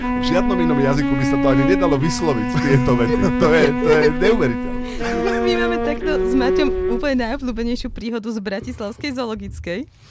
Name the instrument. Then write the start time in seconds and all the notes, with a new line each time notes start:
viola
0.00 B3
1.00 C#4
2.00 B3
4.99 A#3
6.01 F#3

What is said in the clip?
V žiadnom inom jazyku by sa to ani nedalo vysloviť, tieto vety. To je, to je neuveriteľné. My máme takto s Maťom úplne najobľúbenejšiu príhodu z Bratislavskej zoologickej,